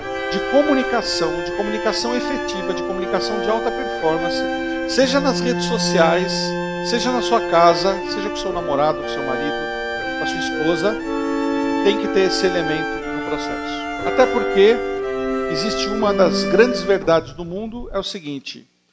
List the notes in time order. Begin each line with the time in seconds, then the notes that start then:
0.00 E4 G4 C5 G5
1.00 F4 A5
1.53 E4
2.00 D4 D5
2.52 C4
3.00 A#3 G5
4.00 C4 E4 C5
5.01 F3 F4 A5
7.03 F4
7.52 E4
8.00 D4 D5
8.56 C4
9.01 A#3 G5
10.01 C4 E4 C5
10.51 A#4
10.99 C#4 A4 A5
12.02 G5
12.99 D4 F5
14.00 B3 G4
15.00 C4 E5
16.02 G3 B3 D5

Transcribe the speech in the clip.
de comunicação, de comunicação efetiva, de comunicação de alta performance, seja nas redes sociais, seja na sua casa, seja com seu namorado, com seu marido, com a sua esposa, tem que ter esse elemento no processo. Até porque existe uma das grandes verdades do mundo é o seguinte: